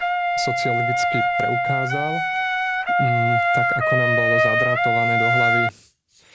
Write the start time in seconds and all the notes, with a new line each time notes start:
0.00 F5
1.89 F#5
2.86 F5
3.80 D#5
4.75 F5